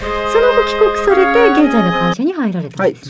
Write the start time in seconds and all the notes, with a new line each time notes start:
0.00 G#3 G#4 C5 D#5
1.08 C#4 C#5 F5
1.34 F#5
1.62 D#5 G#5
1.91 C4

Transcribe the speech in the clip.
その後帰国されて現在の会社に入られたはい、んですね。